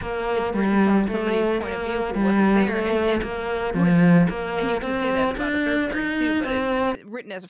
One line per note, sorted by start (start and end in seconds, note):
0.01 0.53 A#3
0.53 1.07 G3
1.07 1.61 A3
1.61 2.14 A#3
2.14 2.67 G3
2.67 3.21 A3
3.22 3.74 A#3
3.74 4.27 F3
4.29 4.81 A#3
4.81 5.35 C4
5.37 5.91 D4
5.92 6.44 D#4
6.44 6.95 C4